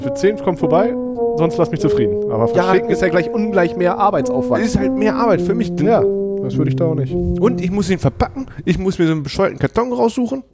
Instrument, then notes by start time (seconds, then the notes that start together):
tuba
0.00 C#4
0.60 B3
1.15 A#3
1.78 G#3
2.37 A#3
4.17 B3
4.78 C4
5.34 F3
5.96 G3
6.52 C3
7.09 F3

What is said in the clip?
für 10 kommt vorbei, sonst lass mich zufrieden. Aber Ja, verschicken ist ja gleich ungleich mehr Das Arbeitsaufwand. ist halt mehr Arbeit für mich. ja, das würde ich da auch nicht. Und ich muss ihn verpacken. Ich muss mir so einen bescheuerten Karton raussuchen.